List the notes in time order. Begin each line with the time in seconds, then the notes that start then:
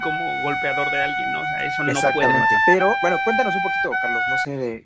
0.00 F#5
1.95 G5
2.20 A5
2.78 G5
3.90 F#5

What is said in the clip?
como golpeador de alguien, ¿no? O sea, eso no puede pasar. Pero, bueno, cuéntanos un poquito, Carlos, no sé de...